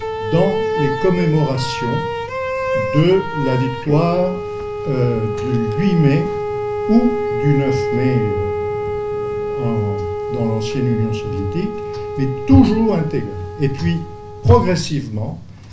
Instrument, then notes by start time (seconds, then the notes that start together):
violin
0.00 A4
1.54 A#4
2.28 C5
3.09 A#4
3.88 G#4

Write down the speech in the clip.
dans les commémorations de la victoire euh, du 8 mai ou du 9 mai euh, dans l'ancienne Union soviétique, mais toujours intégré. Et puis, progressivement,